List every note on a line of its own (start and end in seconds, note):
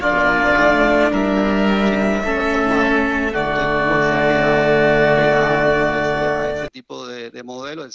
0.00 0.56 A#3
0.00 2.24 D4
0.00 1.11 F4
0.00 1.12 D5
0.56 1.11 A3
1.11 2.22 G3
1.11 2.22 A#4
1.11 3.34 E5
2.24 3.35 A3
2.24 3.31 C#4
2.24 3.32 A4
3.31 6.68 D3
3.31 6.64 A3
3.31 6.66 F#4
3.31 6.67 D5